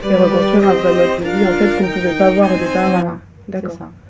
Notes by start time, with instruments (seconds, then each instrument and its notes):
0.00 cello G3, viola G4, violin B4 D5
0.59 violin C5 D#5
0.65 cello C4
1.20 cello D4, viola F4, violin A#4 F5
1.82 cello D#4, viola D#4, violin G5
2.41 cello C4, violin C5 G#5